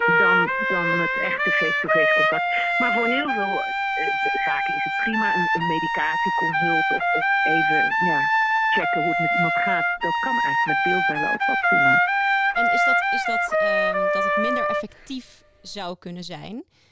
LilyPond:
\new Staff \with { instrumentName = "trumpet" } { \time 4/4 \tempo 4 = 129 ais'4 c''2 d''4 | dis''4 f''2 g''4~ | g''2. a''4 | ais''2 g''4 f''8 g''8~ |
g''4 a''2 f''4~ | f''4. ais''4. g''4 | gis''8 g''8 f''4 g''4 f''4 | g''8 f''8 dis''4 d''2 | }